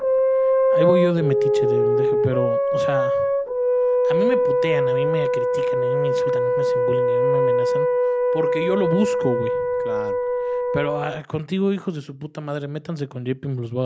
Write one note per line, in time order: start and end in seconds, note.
0.00 1.15 C5
1.17 2.30 G#4
2.30 3.46 C#5
3.46 11.22 B4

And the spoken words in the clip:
Ahí voy yo de metiche, de, de- pero, o sea, a mí me putean, a mí me critican, a mí me insultan, a mí me hacen bullying, a mí me amenazan, porque yo lo busco, güey. Claro. Pero ah, contigo, hijos de su puta madre, métanse con JP, me los voy a